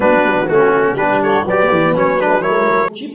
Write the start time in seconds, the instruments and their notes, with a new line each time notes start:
0.00 tuba B3, trombone D4, horn F#4, trumpet B4
0.48 tuba A3, trombone C#4, trumpet F#4
0.94 tuba G3, trombone D4, horn G4, trumpet B4
1.22 horn A4, trumpet C#5
1.45 tuba F#3, trombone G4, horn B4, trumpet D5
1.71 tuba E3
1.94 tuba F#3, trombone C#4, trumpet C#5
2.20 trombone D4, trumpet B4
2.42 trombone E4, horn A#4, trumpet C#5